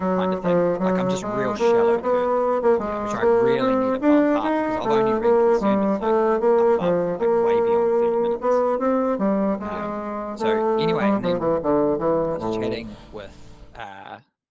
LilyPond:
\new Staff \with { instrumentName = "bassoon" } { \time 4/4 \tempo 4 = 150 fis4 f4 fis4 gis4 | ais4 b4. ais8 gis4 | ais4 c'4 d'4 dis'4 | a4 ais4 g4 a4 |
ais4 f4 ais2~ | ais4 b4 c'4 g4 | gis2 a4. g8 | f8 e8 d4 e4 a,4 | }